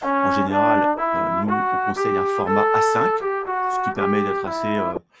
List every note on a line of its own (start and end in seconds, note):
0.02 0.50 C#4
0.50 0.97 D4
0.97 1.47 E4
1.48 1.95 F#4
1.95 2.45 G4
2.46 3.20 A4
3.21 3.45 G4
3.46 3.96 F#4
3.96 4.45 G4
4.45 4.95 E4